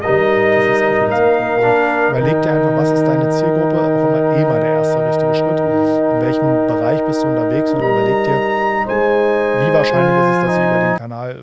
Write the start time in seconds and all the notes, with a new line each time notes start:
0.00 G3 D#4 A#4 D#5
1.10 A#3 F5
1.61 D4
2.16 D#3 D#4 G5
5.63 D#4
7.78 G3 A#5
8.85 G#3 C5 G#5
9.91 F3 F4
10.47 D#4